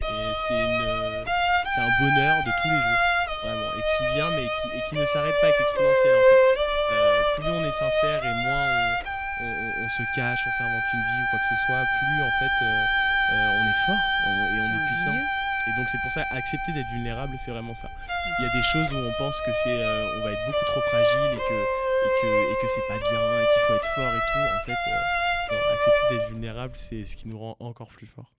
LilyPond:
\new Staff \with { instrumentName = "violin" } { \time 4/4 \tempo 4 = 73 dis''4. f''8 g''4 f''4 | dis''2 d''4 c''4 | d''4 dis''4 f''4 g''4~ | g''1~ |
g''1~ | g''2 f''4 dis''4~ | dis''4 d''4 c''2 | d''4 e''4 f''4 d''4 | }